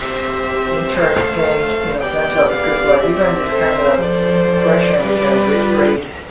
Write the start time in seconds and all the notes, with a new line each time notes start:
0.00 C4 G4 C5 E5
0.99 A3 A4 F5
1.97 B3 G4 D5 G5
2.49 F5
2.99 C4 E5
3.49 A4 C5
3.73 A#4
3.98 F3 A4 D5
4.99 G3 G4 B4
5.52 F4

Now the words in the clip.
interesting in a sense of because like even this kind of question we can rephrase